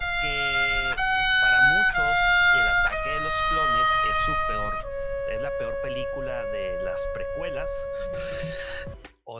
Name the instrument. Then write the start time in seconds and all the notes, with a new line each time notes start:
oboe
0.00 F5
0.96 F#5
1.94 F5
2.91 D#5
4.83 C#5